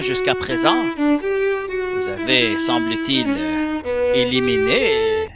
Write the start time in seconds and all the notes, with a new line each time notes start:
0.00 F#4
0.49 E4
0.96 D4
1.21 G4
1.68 F#4
2.16 E4
2.26 D#4
2.39 E4
3.12 D#4
3.24 C#4
3.35 D#4
3.84 B3
4.33 G4
4.79 A4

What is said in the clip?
jusqu'à présent. Vous avez, semble-t-il, euh, éliminé